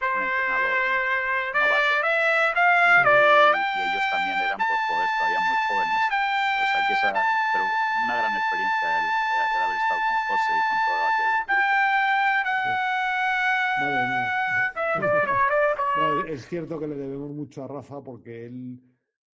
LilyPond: \new Staff \with { instrumentName = "trumpet" } { \time 4/4 \tempo 4 = 118 c''2. d''4 | e''4 f''4 d''4 g''4~ | g''4 a''2. | g''2 a''2~ |
a''1~ | a''2~ a''8 g''4.~ | g''8 fis''2.~ fis''8~ | fis''4 e''8 d''8 cis''8 d''8 cis''4 | }